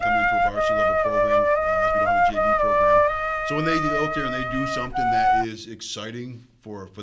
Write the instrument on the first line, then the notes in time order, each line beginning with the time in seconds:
flute
0.00 F5
0.53 D#5
1.03 D5
1.55 D#5
2.05 F5
2.34 D#5
2.59 D5
3.08 D#5
4.92 F#5